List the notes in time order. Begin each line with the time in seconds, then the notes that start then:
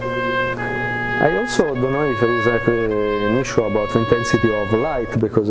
0.00 C5
0.56 G#4
1.74 C#5
2.89 C5
3.45 C#5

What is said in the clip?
would be. I also don't know if there is like, uh, an issue about the intensity of light because